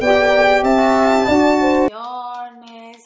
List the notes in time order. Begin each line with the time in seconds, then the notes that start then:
0.00 B3 G4 D5 G5
0.62 C4 E5 A5
1.26 D4 F#4 D5
1.60 C5